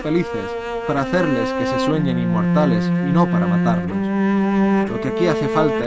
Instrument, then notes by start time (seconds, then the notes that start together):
cello
0.00 A#3
0.99 C4
1.94 F3
3.90 G3
4.87 A3